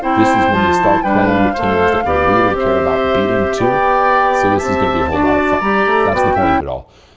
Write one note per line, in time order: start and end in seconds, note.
0.00 0.51 C4
0.00 0.51 E4
0.00 1.03 C5
0.00 0.52 G5
0.51 1.02 F3
0.51 0.77 F4
0.51 1.02 A5
0.79 1.04 E4
1.02 1.54 G3
1.02 1.55 D4
1.02 1.52 B4
1.02 1.26 G5
1.26 2.54 F5
1.52 2.05 A3
1.52 2.05 A4
1.52 2.03 C5
2.05 2.53 B3
2.05 5.10 G4
2.05 2.56 D5
2.53 3.55 C4
2.53 3.56 C5
2.53 3.59 E5
3.56 4.60 B3
3.56 4.57 D5
3.56 4.58 G5
4.57 5.12 C4
4.57 5.08 E5
4.57 5.60 A5
5.11 5.61 D4
5.11 5.61 F#4
5.11 6.34 D5
5.60 5.85 G3
5.60 6.11 G4
5.60 6.11 A#5
5.85 6.11 A3
6.11 6.35 B3
6.11 6.36 F#4
6.11 6.60 G5
6.34 6.60 C#4
6.34 6.60 E4
6.34 6.59 E5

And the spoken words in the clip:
This is when you start playing the teams that you really care about beating too. So this is going to be a whole lot of fun. That's the point of it all.